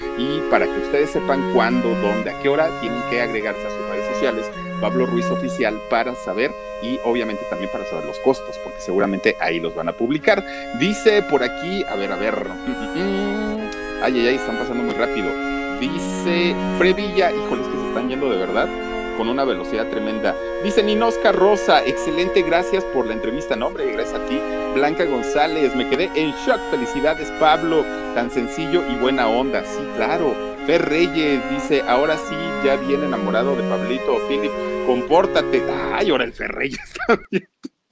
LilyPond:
<<
  \new Staff \with { instrumentName = "violin" } { \time 4/4 \tempo 4 = 53 cis''4. dis''8 f''4 dis''4 | cis''4 dis''2.~ | dis''4 f''2 fis''4 | gis''8 fis''8 f''4 dis''2 |
f''4 cis''2.~ | cis''4 dis''4 f''4 fis''4~ | fis''4 f''4 dis''4 f''4 | fis''8 f''8 dis''2 cis''4 | }
  \new Staff \with { instrumentName = "violin" } { \time 4/4 gis'4 ais'8 c''8 cis''4 c''4 | cis''4 c''2.~ | c''4 cis''2. | gis'2 ais'4 gis'8 fis'8 |
f'2 ais'2~ | ais'4 gis'2 ais'4 | gis'1 | cis''2 c''4 gis'4 | }
  \new Staff \with { instrumentName = "viola" } { \time 4/4 f'4 fis'4 gis'2~ | gis'1~ | gis'2. cis'4 | dis'4 cis'2 c'4~ |
c'4 cis'4 f'2~ | f'4 dis'4 cis'2 | dis'4 cis'4 gis4 cis'4~ | cis'4 ais'4 gis'8 fis'8 f'4 | }
  \new Staff \with { instrumentName = "cello" } { \time 4/4 cis'4 fis4 cis4 gis4 | f4 gis2.~ | gis4 cis'4. c'8 ais4 | c'4 cis'4 fis4 gis4 |
a4 ais2.~ | ais4 c'4 cis'4 ais4 | c'4 cis'4 c'4 cis'8 c'8 | ais8 gis8 fis4 gis4 cis4 | }
>>